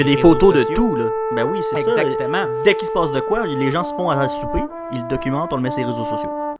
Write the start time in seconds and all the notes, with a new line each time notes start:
0.00 A4
3.76 D4
4.69 E4
5.62 D4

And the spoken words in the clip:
a les des photos de tout, là. Ben oui, c'est ça. Exactement. Dès qu'il se passe de quoi, les gens se font à souper, ils le documentent, on le met sur les réseaux sociaux.